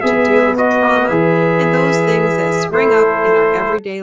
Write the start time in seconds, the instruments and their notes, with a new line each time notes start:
0.00 tuba B3, trombone G#4, horn B4, trumpet E5
0.56 trombone F#4, trumpet D#5
1.08 tuba E3, trombone G#4, trumpet E5
2.70 tuba A3, trombone E4, horn A4, trumpet C5